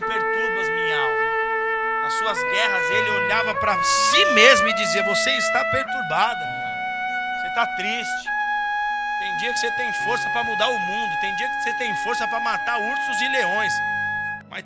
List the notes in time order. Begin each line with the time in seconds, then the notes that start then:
0.01 A4
2.35 B4
3.53 C#5
4.12 D5
4.67 E5
5.87 F#5
8.24 G#5